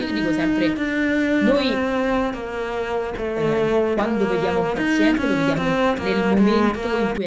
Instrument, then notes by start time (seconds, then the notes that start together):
cello
0.00 D#4
0.76 D4
1.55 C4
2.33 A#3
3.17 A3
4.01 A#3
4.76 D#4
5.17 C#4
5.57 C4
5.97 A#3
6.37 G#3
6.75 A#3